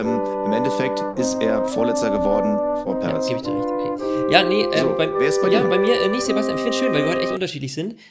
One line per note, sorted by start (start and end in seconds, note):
0.00 1.14 G3
0.00 1.16 D4
0.00 1.13 B4
0.00 5.13 G5
1.14 2.29 C4
1.14 1.74 D#4
1.14 1.70 C5
1.70 2.87 D4
1.70 2.83 D5
2.30 2.85 B3
2.85 3.41 C4
2.85 3.43 D#4
2.85 3.42 C5
3.43 4.00 D4
3.43 3.99 F4
3.43 3.98 B4
3.98 4.57 D#4
3.98 7.37 G4
3.98 5.11 C5
4.57 5.12 F4
5.11 6.25 G4
5.11 6.24 B4
5.11 6.26 D5
6.24 7.37 C4
6.24 7.37 C5
6.24 7.37 D#5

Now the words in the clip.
Ähm, im Endeffekt ist er Vorletzter geworden vor Ja, Perez. gebe ich dir recht, okay. Ja, nee, ähm, So, bei, wer ist bei ja, dir? bei mir äh, nicht Sebastian. Ich finde es schön, weil wir heute echt unterschiedlich sind.